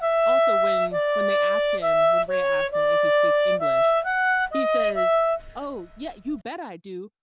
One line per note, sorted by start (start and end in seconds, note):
0.00 0.90 E5
0.91 1.80 D5
1.80 2.26 E5
2.27 2.71 C#5
2.71 3.59 D5
3.59 4.03 E5
4.03 4.48 F#5
4.50 4.94 D#5
4.94 5.39 E5